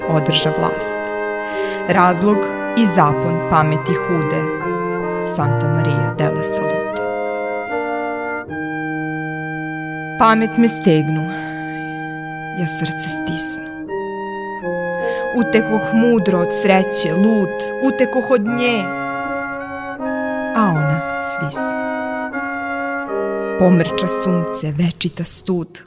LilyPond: <<
  \new Staff \with { instrumentName = "trumpet" } { \time 4/4 \tempo 4 = 78 c''2. b'4 | c''2. ais'4 | dis''4 f''2 g''4~ | g''1~ |
g''2 ais''4 gis''4 | g''4 gis''2. | f''4. fis''8 gis''4 f''4 | fis''4 f''4 dis''2 | }
  \new Staff \with { instrumentName = "horn" } { \time 4/4 g'4 gis'2 g'4~ | g'4 ais'4 a'4 f'4 | ais'4 c''4 ais'2~ | ais'1~ |
ais'2. c''4 | cis''4 c''2. | gis'1~ | gis'2 ais'4 gis'4 | }
  \new Staff \with { instrumentName = "trombone" } { \time 4/4 dis'2. d'4 | dis'4 g'4 f'8 dis'8 d'4 | dis'2 d'4 dis'4~ | dis'1~ |
dis'1~ | dis'1 | cis'2 dis'4 cis'4 | dis'4 cis'2 c'4 | }
  \new Staff \with { instrumentName = "tuba" } { \time 4/4 c'8 ais8 gis4 g8 f8 g4 | c4 g8 dis8 f4 ais,4 | g4 gis4 ais4 dis4~ | dis1~ |
dis4 dis'4 g4 f8 ais8 | dis4 gis2. | cis4 cis'4 c'4 cis'4 | c'4 cis'4 g4 gis4 | }
>>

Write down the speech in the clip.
održa vlast. Razlog i zapon pameti hude, Santa Maria della Salute. Pamet me stegnu, ja srce stisnu. Utekoh mudro od sreće, lud, utekoh od nje, a ona svisnu. Pomrča sunce, večita stud,